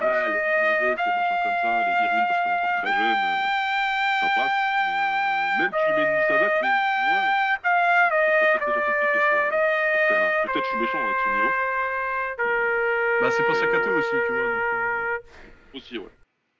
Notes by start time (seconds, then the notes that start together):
0.00 D#5
0.97 F5
2.85 G5
5.71 D#5
6.62 G5
7.63 F5
8.10 D#5
8.60 D5
9.51 D#5
10.47 C5
12.38 A#4